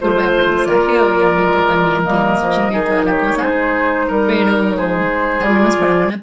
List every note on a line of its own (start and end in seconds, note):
0.00 0.68 A3
0.00 2.02 F4
0.00 0.68 C5
0.00 0.64 C5
0.64 1.35 A#3
0.64 2.72 A#4
0.64 2.00 D5
1.35 2.03 G#3
2.02 2.40 G3
2.02 2.70 A#3
2.02 3.05 D#5
2.40 2.72 F3
2.70 3.40 D#3
2.70 5.43 D#4
2.70 3.05 G#4
3.05 3.37 G4
3.05 3.42 C#5
3.37 4.09 G#3
3.37 4.06 G#4
3.37 4.10 C5
4.08 4.76 G3
4.08 4.76 A#4
4.08 4.77 A#4
4.76 5.40 G#3
4.76 6.10 G#4
4.76 5.44 C5
5.40 5.75 G3
5.40 6.10 F4
5.40 6.10 D5
5.78 6.10 F3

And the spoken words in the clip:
curva de aprendizaje, obviamente también tienes su chinga y toda la cosa, pero al menos para una